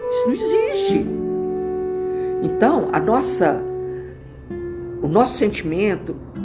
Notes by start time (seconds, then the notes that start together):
0.00 B4
0.37 A4
0.69 G4
1.05 F#4